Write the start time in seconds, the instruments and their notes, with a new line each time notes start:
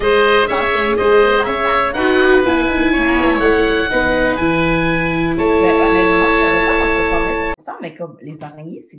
0.00 tuba G#3, viola G#4, oboe C5 D#5
0.47 tuba C#4, oboe C#5 E5
0.97 tuba G#3, oboe C5 D#5
1.44 tuba C#4, oboe C#5 E5
1.93 tuba D#4, viola F#4, oboe B4 F#5
2.45 tuba E4, viola E4, oboe G#5
2.68 tuba D#4
2.92 tuba C#4, oboe C#5
3.20 tuba B3
3.39 tuba A3, oboe F#5
3.89 tuba B3, viola D#4, oboe B4
4.36 tuba E3, viola E4, oboe G#5
5.37 tuba A3, oboe C#5 A5